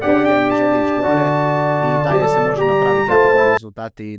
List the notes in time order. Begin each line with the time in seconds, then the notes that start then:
0.00 D4 G4 D5 F#5
0.25 G5
0.50 A5
1.03 D3 F#4
2.09 F#3 G4
2.21 A4
2.56 G3 G4 A#5
3.07 A3 F4 C5 A5
3.36 E4